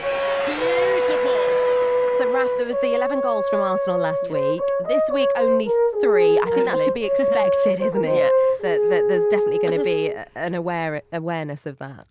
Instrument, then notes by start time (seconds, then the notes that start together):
horn
0.00 C#5
0.57 B4
2.70 C#5
4.31 C5
4.58 C#5
4.85 D#5
5.10 C#5
5.36 C5
5.65 A#4
5.92 G#4
6.45 A#4
6.69 C5
7.00 C#5
7.78 C5
7.93 A#4
8.06 C5
8.59 G#4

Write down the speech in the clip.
Beautiful. So, Raf, there was the 11 goals from Arsenal last week. This week, only three. I think that's to be expected, isn't it? Yeah. That, that there's definitely going to be an aware awareness of that.